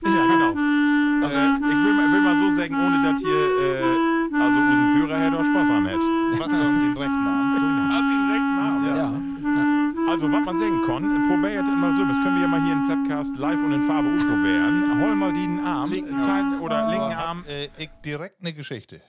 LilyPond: \new Staff \with { instrumentName = "clarinet" } { \time 4/4 \tempo 4 = 112 e'4 d'4. cis'8 d'4~ | d'4 cis'4 fis'4 e'4 | d'4. cis'8 d'4 e'4 | d'4 cis'2.~ |
cis'4. d'4 e'8 d'8 e'8~ | e'8 d'4 cis'2~ cis'8~ | cis'4 d'2.~ | d'2 cis'4 a4 | }